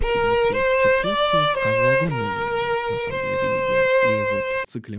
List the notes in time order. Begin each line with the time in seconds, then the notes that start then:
0.01 A#4
0.52 C5
1.03 D5
1.55 C5
2.10 A#4
3.10 C5